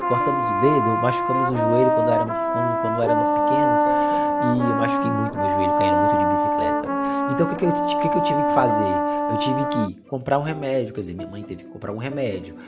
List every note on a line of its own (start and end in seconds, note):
0.00 1.52 F4
1.53 2.27 D#4
2.27 3.03 E4
3.05 4.57 D4
4.57 5.33 C#4
5.33 6.84 D4
6.84 7.60 C#4
7.61 9.88 D4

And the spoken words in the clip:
Cortamos o dedo, machucamos o joelho quando éramos, quando, quando éramos pequenos. E eu machuquei muito meu joelho caindo muito de bicicleta. Então o que, que, eu, que, que eu tive que fazer? Eu tive que comprar um remédio, quer dizer, minha mãe teve que comprar um remédio,